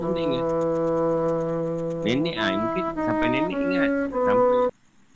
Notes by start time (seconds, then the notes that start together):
0.00 E3
2.35 E4
2.95 D#4
3.50 C#4
4.11 B3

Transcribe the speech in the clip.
pun tak ingat. Nenek ah mungkin sampai nenek ingat. Sampai